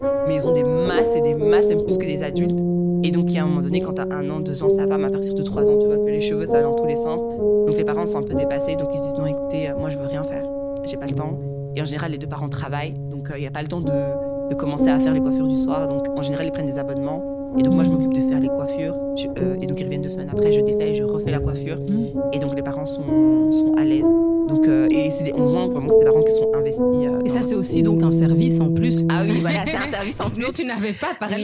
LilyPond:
\new Staff \with { instrumentName = "tuba" } { \time 4/4 \tempo 4 = 65 cis'8 b8 ais8 gis8 fis8 f4. | fis4 g4 gis4 ais4 | gis4 cis'2. | cis2. cis'4 |
c'4 cis'2 c'4 | cis'4 fis4 gis4 cis4 | cis'4 dis'4 e'8 dis'8 cis'8 b8 | a4 b4 e2 | }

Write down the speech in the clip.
mais ils ont des masses et des masses, même plus que des adultes. Et donc, il y a un moment donné, quand tu as un an, deux ans, ça va, mais à partir de trois ans, tu vois que les cheveux, ça va dans tous les sens. Donc les parents sont un peu dépassés, donc ils disent non, écoutez, euh, moi je veux rien faire, j'ai pas le temps. Et en général, les deux parents travaillent, donc euh, il n'y a pas le temps de, de, commencer à faire les coiffures du soir. Donc en général, ils prennent des abonnements. Et donc moi, je mmh. m'occupe de faire les coiffures. Euh, et donc ils reviennent deux semaines après, je défais, je refais la coiffure. Mmh. Et donc les parents sont, sont à l'aise. Donc, et on voit vraiment que c'est des parents qui sont investis. et ça, c'est aussi donc un service en plus. Ah oui, voilà, c'est un service en plus. non, tu n'avais pas parlé.